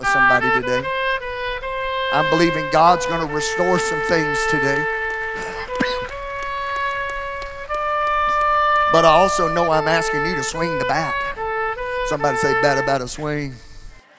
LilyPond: \new Staff \with { instrumentName = "oboe" } { \time 4/4 \tempo 4 = 148 g'4 a'8 b'8 c''4 b'4 | c''2. b'4 | a'1~ | a'2 b'4 cis''4~ |
cis''2. d''4~ | d''1 | a'2 b'4 cis''4 | a'4 b'4 a'2 | }